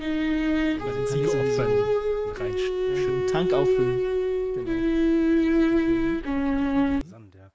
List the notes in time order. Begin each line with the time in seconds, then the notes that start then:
0.00 D#4
0.79 G#4
2.36 F#4
4.65 E4
6.24 C#4